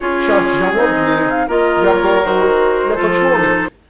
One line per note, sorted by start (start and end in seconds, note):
0.00 0.73 C#4
0.00 0.75 F4
0.00 1.47 G#4
0.00 0.74 C#5
0.73 1.47 C4
0.73 1.48 D#4
0.73 1.29 D#5
1.29 1.48 F5
1.47 2.22 A#3
1.47 2.22 F4
1.47 2.95 A#4
1.47 1.86 D#5
1.87 2.24 C#5
2.23 2.97 D#3
2.23 2.95 F#4
2.23 3.69 C5
2.95 3.31 F4
2.95 3.69 A4
3.01 3.69 F3
3.31 3.68 D#4